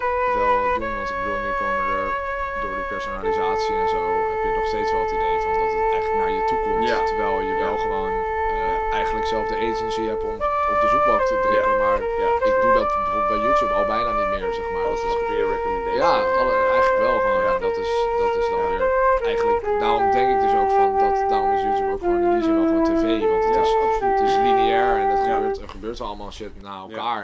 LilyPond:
\new Staff \with { instrumentName = "flute" } { \time 4/4 \tempo 4 = 75 b'4 cis''2. | a'1~ | a'1~ | a'4 d''4 c''4 ais'8 c''8 |
d''2 ais'2 | c''2 ais'4. c''8 | ais'8 gis'8 g'2~ g'8 f'8 | e'4 a'4 g'2 | }